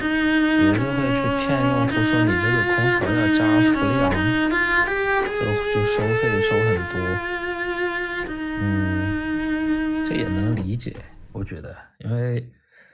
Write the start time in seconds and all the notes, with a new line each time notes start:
0.00 D#4
0.77 C#4
1.91 D#4
2.27 F4
3.05 D#4
3.74 C#4
4.14 D#4
4.50 F4
4.86 G4
5.26 G#4
6.01 A4
6.76 F4
8.27 D#4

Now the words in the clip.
比如就会去骗用户说你这个空调要加氟利昂，就就收费收很多。嗯，这也能理解，我觉得，因为